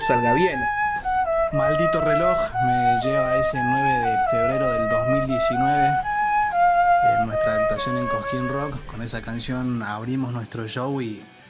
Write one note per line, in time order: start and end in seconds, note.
0.00 0.50 A5
0.51 1.01 G#5
1.02 1.25 F#5
1.25 1.50 E5
1.51 1.98 D#5
1.98 2.48 E5
2.52 3.02 F#5
3.02 3.52 D#5
3.53 4.03 G#5
4.03 4.26 F#5
4.26 4.51 E5
4.51 5.26 D#5
5.28 5.52 E5
5.52 6.02 F#5
6.02 6.51 G#5
6.51 7.26 F5
7.29 7.76 D#5
7.76 8.76 C#5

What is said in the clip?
salga bien. Maldito reloj me lleva a ese 9 de febrero del 2019. En nuestra actuación en Cosquín Rock, con esa canción abrimos nuestro show y